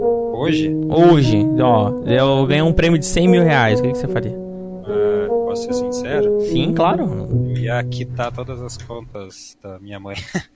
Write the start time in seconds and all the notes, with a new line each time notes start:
0.00 A#3
0.42 D#3
1.23 D#4
1.64 B3
2.06 C#4
2.45 F#3
3.24 A#3
3.68 B3
4.05 F#3
4.87 G#3
5.27 A#3
5.68 B3
6.11 G#3
6.48 E3
6.88 F#3
7.31 B2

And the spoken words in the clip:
Hoje? Hoje, ó, eu ganhei um prêmio de 100 mil reais, o que, que você faria? Uh, posso ser sincero? Sim, claro. Eu ia quitar todas as contas da minha mãe,